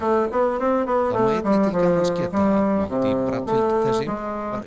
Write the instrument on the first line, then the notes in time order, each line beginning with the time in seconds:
bassoon
0.00 A3
0.31 B3
0.59 C4
0.86 B3
1.12 A3
1.43 G3
1.72 F3
2.32 G3
2.88 C3
3.45 A3
4.06 G#3